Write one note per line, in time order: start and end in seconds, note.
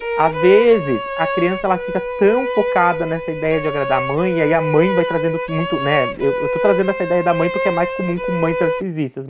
0.00 0.32 A#4
0.32 0.66 B4
0.68 1.65 C#5
1.65 3.48 B4
3.50 4.17 C#5
4.17 5.48 B4
5.48 6.15 C#5
6.19 6.82 B4
6.82 8.15 C5
8.16 8.82 B4